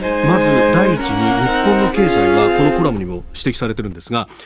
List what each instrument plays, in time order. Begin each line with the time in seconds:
0.00 cello G#3, viola D#4, violin C5 G#5
0.96 cello A#3, viola C#4, violin A#4 F#5
1.44 cello C4, viola D#4
1.93 cello C#4, viola F4, violin G#4 F5
2.43 cello C4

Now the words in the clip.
まず第一に日本の経済はこのコラムにも指摘されてるんですが、